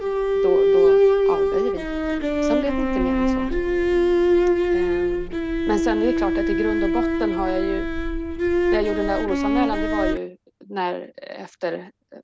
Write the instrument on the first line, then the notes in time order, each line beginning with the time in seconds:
viola
0.00 G4
1.76 D#4
2.21 D4
2.66 C4
3.51 F4
5.32 E4
8.39 F4
8.82 D#4
9.29 C#4
9.72 D#4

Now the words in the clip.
då, då avböjer vi. Sen blev det inte mer än så. Um, men sen är det klart att i grund och botten har jag ju när jag gjorde den där orosanmälan det var ju när efter